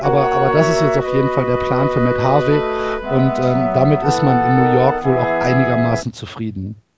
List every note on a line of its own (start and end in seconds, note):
0.00 1.03 A#3
0.00 3.00 F#4
0.00 1.01 C#5
0.00 0.52 F#5
0.53 1.00 E5
1.00 2.49 B3
1.00 4.01 B4
1.00 3.00 D#5
2.49 2.99 A3
3.01 3.51 G#3
3.01 6.02 B3
3.01 4.03 E5
3.52 4.01 F#3
4.01 4.51 E3
4.01 5.01 A4
4.01 5.03 F#5
4.53 5.02 D#3
5.02 6.02 E3
5.02 6.03 G#4
5.02 6.03 E5